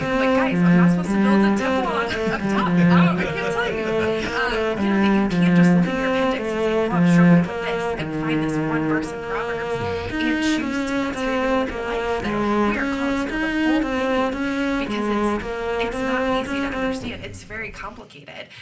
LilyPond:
\new Staff \with { instrumentName = "cello" } { \time 4/4 \tempo 4 = 113 c'4 f4 g4 c'8 ais8 | a8 g8 f4 ais4 a4 | ais8 a8 g4 f4 c'4 | a4 f4 ais4 dis4~ |
dis4 ais2 dis'4 | cis'4 c'4 ais4 gis4 | cis'4 dis'4 c'4 cis'4 | gis4 ais4 c'4 cis'8 c'8 | }